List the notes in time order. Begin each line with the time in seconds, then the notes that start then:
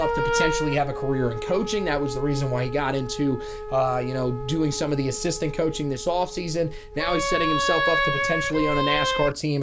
0.00 A#4
0.77 G#4
6.98 C#5
8.53 C5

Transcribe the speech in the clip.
up to potentially have a career in coaching. That was the reason why he got into uh, you know doing some of the assistant coaching this offseason. Now he's setting himself up to potentially own a NASCAR team.